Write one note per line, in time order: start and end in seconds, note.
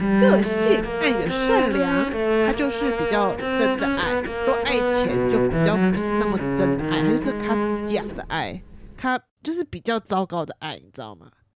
0.00 0.43 G3
0.44 0.84 A3
0.84 1.26 A#3
1.28 1.71 C4
1.71 2.12 C#4
2.12 2.53 A3
2.53 3.38 A#3
3.40 3.78 C4
3.78 4.00 C#4
4.02 4.24 B3
4.26 4.67 A#3
4.67 5.08 B3
5.08 5.51 B2
5.52 5.72 E3
5.72 5.94 F#3
5.95 6.38 G#3
6.39 6.78 C#3
6.78 7.21 D#3
7.23 8.08 G#3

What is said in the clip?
个性、爱你的善良，他就是比较真的爱。如果爱钱，就比较不是那么真的爱，他就是他假的爱，他就是比较糟糕的爱，你知道吗？